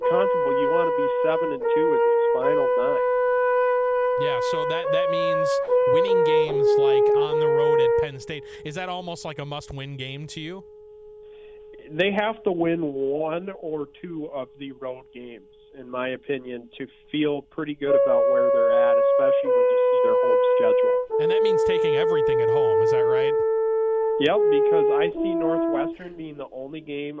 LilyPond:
\new Staff \with { instrumentName = "horn" } { \time 4/4 \tempo 4 = 74 b'2 ais'4 b'4~ | b'2 cis''4 b'8 ais'8 | gis'4 ais'4 gis'2~ | gis'1~ |
gis'1~ | gis'2 cis''2 | b'2 a'2~ | a'2 gis'4 e'4 | }